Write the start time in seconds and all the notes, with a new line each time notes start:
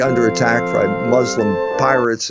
0.00 F3 C4 A4 F5
1.04 G3
1.38 A3 C5 A5
1.72 A#3 D4